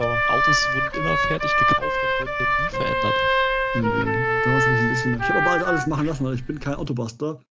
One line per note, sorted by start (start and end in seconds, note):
0.00 0.90 D5
0.92 1.37 C#5
1.39 1.80 D5
1.80 2.25 C5
2.25 2.70 D5
2.72 3.82 C5
3.82 4.05 A#4
4.05 5.17 A4
5.19 5.64 G4
5.64 5.87 F#4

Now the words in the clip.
Autos wurden immer fertig gekauft und wurden dann nie verändert. Nie Nee, damals habe ich ein bisschen, ich habe aber alles- alles machen lassen, weil ich bin kein Autobuster.